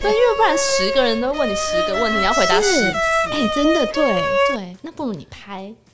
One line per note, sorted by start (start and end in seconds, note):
0.00 1.31 C#5
1.33 1.93 D#5
1.93 2.58 E5
2.61 2.93 F#5
2.93 3.26 E5
3.26 3.91 D#5
3.93 4.56 C#5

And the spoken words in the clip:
那因为不然十个人都问你十个问题，你要回答十次。哎、欸，真的对对，那不如你拍。